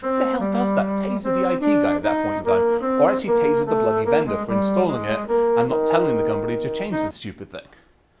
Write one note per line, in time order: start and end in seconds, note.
0.02 0.39 C4
0.39 1.20 G3
1.24 1.60 C4
1.60 2.01 D4
2.03 2.43 D#4
2.44 2.80 A#3
2.80 3.20 C4
3.26 3.65 A#3
3.65 4.04 A3
4.04 4.25 A#3
4.26 4.46 G#3
4.48 4.86 G3
4.86 5.27 G#3
5.27 5.67 A#3
5.67 6.89 D#3
6.91 7.11 D#4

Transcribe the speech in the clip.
Who the hell does that? Taser the IT guy at that point in time, or actually taser the bloody vendor for installing it and not telling the company to change the stupid thing.